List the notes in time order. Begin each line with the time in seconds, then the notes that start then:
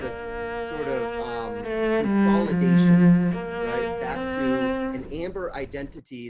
0.00 A#3
1.64 A3
2.04 G3
2.50 F3
3.32 A#3
4.14 C4